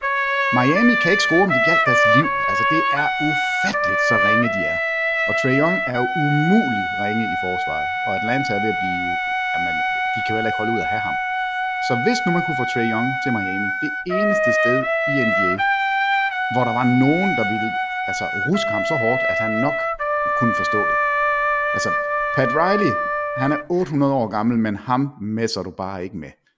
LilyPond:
\new Staff \with { instrumentName = "trumpet" } { \time 4/4 \tempo 4 = 81 cis''4 d''4 e''8 d''8 cis''4 | fis''4 d''4 e''2 | fis''1~ | fis''1~ |
fis''2. dis''4 | e''4 g''4 fis''2~ | fis''4 e''2 d''4~ | d''1 | }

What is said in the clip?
Miami kan ikke score, om de galt deres liv. Altså, det er ufatteligt, så ringe de er. Og Trae Young er jo umulig ringe i forsvaret. Og Atlanta er ved at blive... Jamen, de kan jo heller ikke holde ud at have ham. Så hvis nu man kunne få Trae Young til Miami, det eneste sted i NBA, hvor der var nogen, der ville altså, ruske ham så hårdt, at han nok kunne forstå det. Altså, Pat Riley, han er 800 år gammel, men ham messer du bare ikke med.